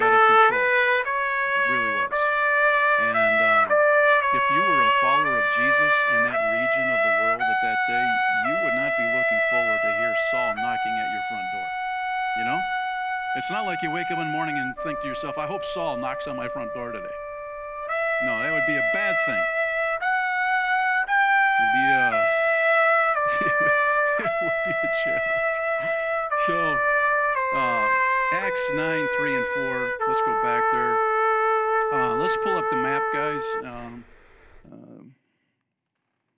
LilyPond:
\new Staff \with { instrumentName = "trumpet" } { \time 4/4 \tempo 4 = 57 a'8 b'8 cis''4 d''4 e''8 d''8 | cis''4 d''4 e''4 fis''4 | e''2 fis''2~ | fis''2 d''2~ |
d''4 e''2 fis''4 | g''4 e''4 d''4 e''4~ | e''4 d''4 c''4 b'4~ | b'8 a'2.~ a'8 | }